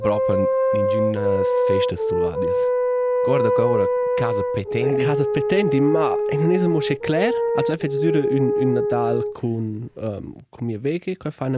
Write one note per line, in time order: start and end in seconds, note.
0.00 1.14 C5
1.14 1.92 B4
1.96 2.33 A4
2.33 4.65 B4
4.65 6.98 G#4
7.00 7.78 A#4
7.80 9.35 G#4